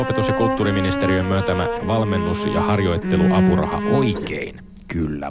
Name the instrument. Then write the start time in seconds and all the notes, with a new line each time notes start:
cello
0.00 C4
0.60 C#4
1.20 A#3
1.81 G#3
3.02 F#3
3.62 G#3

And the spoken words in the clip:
opetus- ja kulttuuriministeriön myöntämä valmennus- ja harjoitteluapuraha oikein, kyllä